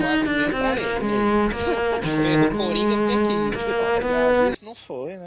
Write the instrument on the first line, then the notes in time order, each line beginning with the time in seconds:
cello
0.00 D#4
0.25 D4
0.52 C4
0.77 A#3
1.00 G#3
1.52 A#3
2.04 D#3
2.51 G#3
3.54 A#3
4.01 B3